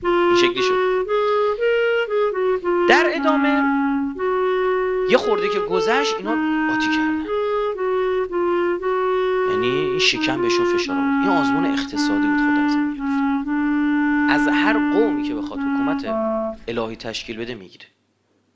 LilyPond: \new Staff \with { instrumentName = "clarinet" } { \time 4/4 \tempo 4 = 116 f'4 fis'4 gis'4 ais'4 | gis'8 fis'8 f'4 cis'2 | fis'2 gis'4 a'4 | dis'2 gis'4 fis'4 |
f'4 fis'2~ fis'8 dis'8 | f'4 cis'2 d'4~ | d'4 cis'4 d'2~ | d'2 cis'4 a4 | }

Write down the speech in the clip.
این شکلی شد. در ادامه یه خورده که گذشت اینا قاطی کردن. یعنی این شکم بهشون فشار آورد. این آزمون اقتصادی بود خدا از اینا گرفت. از هر قومی که بخواد حکومت الهی تشکیل بده می‌گیره.